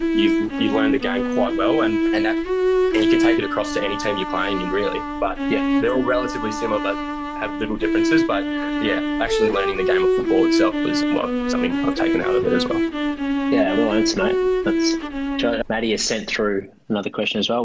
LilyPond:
\new Staff \with { instrumentName = "viola" } { \time 4/4 \tempo 4 = 123 e'4 cis'4 b4 e'4~ | e'4 fis'4 e'4 d'4~ | d'2. cis'4 | d'1 |
e'4 d'2 a'8 g'8 | fis'4 e'4 d'4 b4 | cis'8 e'8 fis'8 b8 e'8 d'8 cis'4 | d'8 e'8 fis'4 e'8. d'16 cis'4 | }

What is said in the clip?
You've you've learned the game quite well, and and that and you can take it across to any team you're playing in, really. But yeah, they're all relatively similar, but have little differences. But yeah, actually learning the game of football itself was well something I've taken out of it as well. Yeah, well answered, mate. That's Maddie has sent through another question as well.